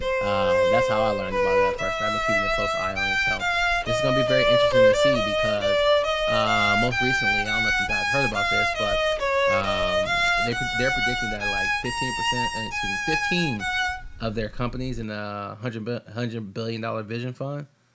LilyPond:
\new Staff \with { instrumentName = "violin" } { \time 4/4 \tempo 4 = 137 c''2. b'4 | e''2~ e''8. g''4 f''16~ | f''8. dis''4 d''4 c''8 d''8 dis''16~ | dis''8. d''4 dis''4 f''4 g''16~ |
g''4 fis''4 gis''4 f''4 | dis''4 cis''4 dis''4 f''4 | fis''2 gis''4 ais''4~ | ais''4 gis''2 fis''4 | }